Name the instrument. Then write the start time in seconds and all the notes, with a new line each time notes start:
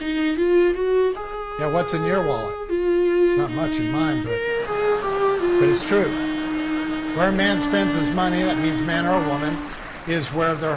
viola
0.00 D#4
0.36 F4
0.74 F#4
1.15 G#4
2.69 F4
3.47 D#4
4.26 A#4
4.65 G#4
5.02 G4
5.39 F4
5.82 D#4
7.38 D4
8.15 D#4
8.89 D4